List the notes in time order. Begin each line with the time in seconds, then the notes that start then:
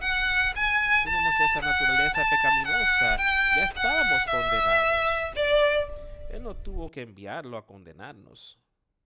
0.00 F#5
0.55 G#5
1.06 A5
1.61 F#5
2.14 A5
2.64 F#5
3.17 G5
3.76 F#5
4.26 E5
5.35 D5